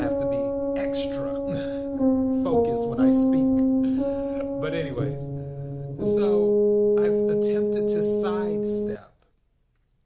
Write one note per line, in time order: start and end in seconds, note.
0.00 1.98 C#4
1.98 2.48 C4
2.51 2.96 A#3
2.96 3.96 C4
3.96 4.96 C#4
4.99 5.99 C#3
6.00 8.95 G#3